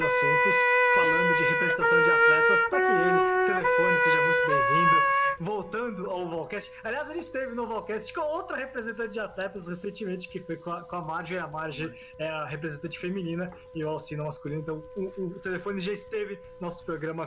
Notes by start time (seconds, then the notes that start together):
0.00 B4
1.80 A#4
2.72 F#4
3.62 B4
4.48 C#5
5.37 B4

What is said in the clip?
assuntos, falando de representação de atletas. Está aqui ele, telefone, seja muito bem-vindo. Voltando ao Volcast. Aliás, ele esteve no Volcast com outra representante de atletas recentemente, que foi com a, com a Marge. A Marge é a representante feminina e o Alcino masculino. Então, o, o telefone já esteve no nosso programa